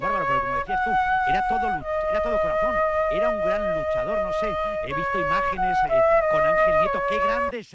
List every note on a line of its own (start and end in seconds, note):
0.00 0.66 C#5
0.66 1.80 F#5
1.80 4.89 D#5
4.89 5.54 C#5
5.55 5.88 F#5
5.89 6.21 E5
6.21 6.85 D#5
6.85 7.50 C#5